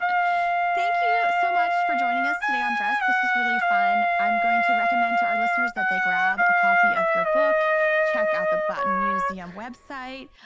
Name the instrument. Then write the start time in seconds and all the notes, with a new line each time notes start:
trumpet
0.00 F5
2.40 G#5
3.01 F#5
3.61 F5
5.75 F#5
6.37 F5
6.95 E5
7.25 D#5
8.75 C#5